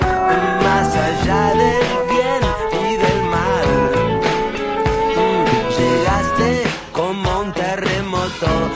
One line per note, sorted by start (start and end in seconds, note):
0.00 0.40 F#4
0.40 1.26 G4
1.29 1.71 A4
1.71 2.58 B4
2.58 3.43 A4
3.43 4.08 B4
4.08 4.51 A4
4.54 4.76 G#4
4.76 5.62 A4
5.62 6.04 B4
6.04 6.46 C#5